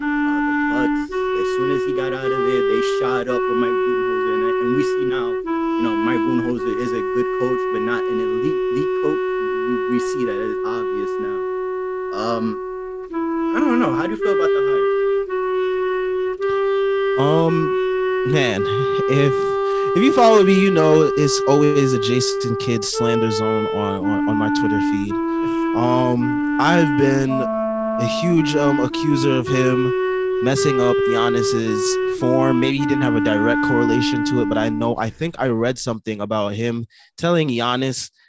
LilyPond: \new Staff \with { instrumentName = "clarinet" } { \time 4/4 \tempo 4 = 55 d'4 fis'4 g'4 fis'4~ | fis'4 e'4 fis'2~ | fis'1 | e'4 g'4 fis'4 g'4 |
fis'4 g'2.~ | g'4 a'4 d'4 e'4 | d'4 a4 d'8 e'8 fis'4 | g'4 fis'8 e'8 d'2 | }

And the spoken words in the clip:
uh, the Bucks. As soon as he got out of there, they shot up with Mike Budenholzer, and, and we see now. You know, Mike Budenholzer is a good coach, but not an elite elite coach. We, we see that it's obvious now. Um, I don't know. How do you feel about the hires? Um, man, if if you follow me, you know it's always a Jason Kidd slander zone on on, on my Twitter feed. Um, I've been a huge um accuser of him messing up Giannis's form. Maybe he didn't have a direct correlation to it, but I know I think I read something about him telling Giannis